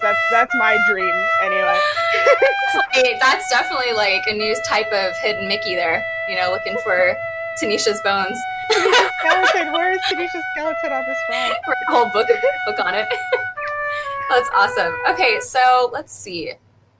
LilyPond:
\new Staff \with { instrumentName = "trumpet" } { \time 4/4 \tempo 4 = 124 e''4 f''4 e''4 d''4 | e''4 g''4 fis''2~ | fis''4 e''2.~ | e''1~ |
e''4 fis''2.~ | fis''2 e''2 | fis''1 | d''4 cis''4 b'2 | }